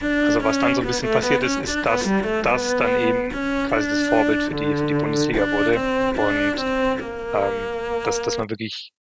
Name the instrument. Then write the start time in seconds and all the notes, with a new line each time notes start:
cello
0.01 D4
0.40 C#4
0.84 B3
1.03 A3
1.22 B3
1.41 C#4
1.66 D4
1.86 B3
2.05 G3
2.23 A3
2.48 B3
3.33 C#4
3.70 D4
4.51 D3
5.37 D4
5.73 C4
6.17 D4
6.57 C4
7.00 A#3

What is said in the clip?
also was dann so ein bisschen passiert ist, ist, dass das dann eben quasi das Vorbild für die, für die Bundesliga wurde. Und ähm, dass, dass man wirklich